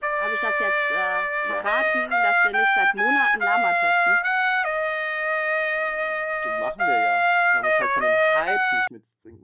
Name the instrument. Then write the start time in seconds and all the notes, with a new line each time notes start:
trumpet
0.02 D5
1.64 D#5
2.10 F5
2.52 G5
2.96 G#5
3.40 F5
4.23 F#5
4.64 D#5
6.78 F5
7.62 D#5
7.81 C#5
8.00 D#5
8.46 F#5